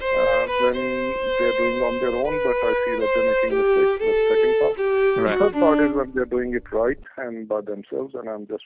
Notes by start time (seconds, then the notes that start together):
0.00 C5
0.47 B4
0.72 C5
2.25 B4
3.00 C5
3.50 G4
3.99 A4
4.77 G4
5.29 F#4
5.53 D4